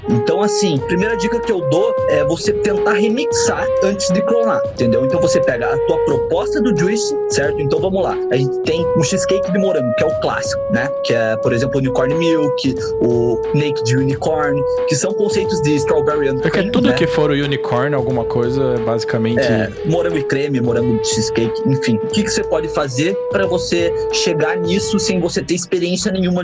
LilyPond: \new Staff \with { instrumentName = "horn" } { \time 4/4 \tempo 4 = 76 gis'4 ais'4 c''4 gis'4 | ais'8 c''8 cis''4 c''4 ais'4 | gis'2 fis'4 b'8 cis''8 | dis''4 cis''2 b'4 |
a'2 b'4 a'4~ | a'4 b'4 a'2~ | a'4 gis'4 a'2~ | a'4 b'4 a'2 | }